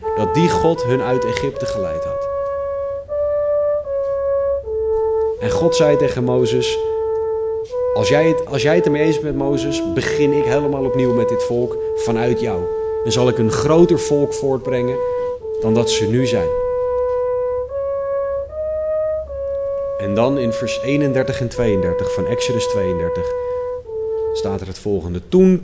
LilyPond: \new Staff \with { instrumentName = "horn" } { \time 4/4 \tempo 4 = 78 a'4 b'4 cis''2 | d''4 cis''4 a'4 b'4 | a'2 b'4 a'4 | e'4 a'4 b'4 a'4~ |
a'2. b'4 | a'4 b'2 cis''4 | dis''4 cis''2. | b'2. a'4 | }